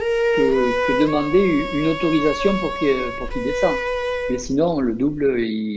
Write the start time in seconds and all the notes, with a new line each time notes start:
0.00 A#4
0.52 B4
1.07 C#5
3.30 B4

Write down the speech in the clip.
que, que, demander une autorisation pour qu'il pour qu'il descende. Mais sinon, le double,